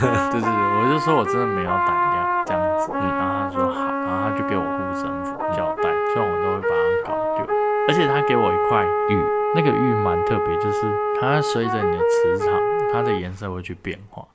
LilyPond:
\new Staff \with { instrumentName = "trombone" } { \time 4/4 \tempo 4 = 145 cis'4 f'2 g'4 | f'2 dis'4 cis'4~ | cis'8 c'8 cis'2.~ | cis'4 dis'4 gis'2 |
ais'4 dis'4 gis'2~ | gis'1~ | gis'1 | fis'8 gis'8 ais'4 gis'2 | }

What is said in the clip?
对对对，我就说我真的没有胆量这样子，嗯，然后他说好，然后他就给我护身符胶带，虽然我都会把它搞丢，而且他给我一块玉。那个玉蛮特别，就是它随着你的磁场，它的颜色会去变化。